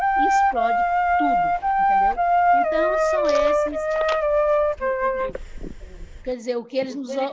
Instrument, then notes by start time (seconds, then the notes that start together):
flute
0.00 G5
0.54 F5
1.61 G5
2.16 F5
2.64 D#5
3.16 D5
3.72 D#5
4.21 D5
4.80 C5